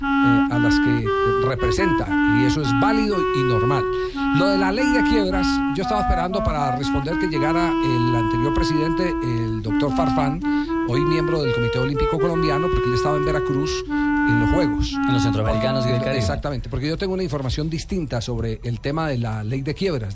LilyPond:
\new Staff \with { instrumentName = "clarinet" } { \time 4/4 \tempo 4 = 117 cis'4 d'4 g'4 fis'8 e'8 | d'4 cis'4 fis'2 | cis'4~ cis'16 d'4 cis'4 b8.~ | b16 a8 b8 cis'8 dis'8 e'4.~ e'16~ |
e'2~ e'8. d'8 c'8.~ | c'16 d'8 e'8 f'4 ais'4 a'8 g'16 | fis'2. d'4~ | d'4 cis'4 a2 | }